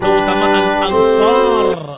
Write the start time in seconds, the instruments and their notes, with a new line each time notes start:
0.00 tuba G3, trombone D4, horn G4, oboe B4
0.87 tuba A3, trombone C4, oboe C5
1.32 horn F#4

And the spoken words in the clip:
Keutamaan ansar